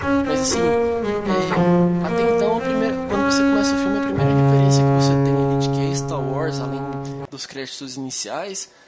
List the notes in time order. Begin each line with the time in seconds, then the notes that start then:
0.01 C#4
0.24 C4
0.53 A#3
1.03 G#3
1.26 F#3
1.55 F3
2.08 A#3
2.59 C4
3.12 C#4
4.16 C#3